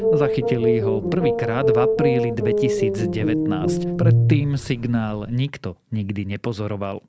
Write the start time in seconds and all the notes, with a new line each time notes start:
0.00 A3
0.41 A#3
0.59 A3
0.80 G3
1.03 F3
1.19 A#3
1.60 A3
1.97 A#3
2.39 G#3
2.77 G3
2.97 F3
3.20 D#3
3.62 F3
3.99 A#2